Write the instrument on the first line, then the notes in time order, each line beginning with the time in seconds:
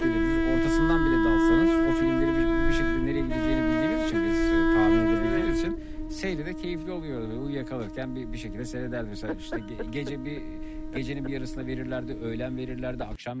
viola
0.00 E4
3.29 D#4
4.13 E4
5.74 D#4